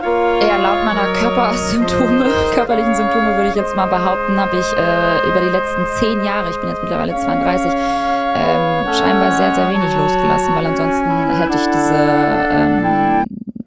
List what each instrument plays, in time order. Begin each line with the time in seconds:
0.00 bassoon A#3, clarinet F4, oboe C#5, flute F5
0.48 bassoon G#3
0.90 bassoon F#3, clarinet A#4, flute D#5
1.78 bassoon F3, clarinet G#4, oboe C5
2.22 bassoon D#3
2.66 bassoon C#3, oboe C#5, flute F5
3.53 bassoon G#3, oboe C5, flute D#5
7.08 bassoon C#4, oboe C#5, flute F5
8.40 bassoon B3
8.83 bassoon A3, clarinet C#4, flute F#5
9.26 bassoon G#3
9.72 bassoon F#3, clarinet F#4, flute A5
10.61 bassoon C#4, flute G#5
11.06 clarinet E4
11.27 oboe B4
11.47 bassoon D4, oboe A4, flute F#5
12.38 clarinet D4
12.80 clarinet E4, flute G5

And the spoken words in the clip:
Ja, laut meiner Körpersymptome, körperlichen Symptome würde ich jetzt mal behaupten, habe ich äh, über die letzten zehn Jahre, ich bin jetzt mittlerweile 32, ähm, scheinbar sehr, sehr wenig losgelassen, weil ansonsten hätte ich diese, ähm,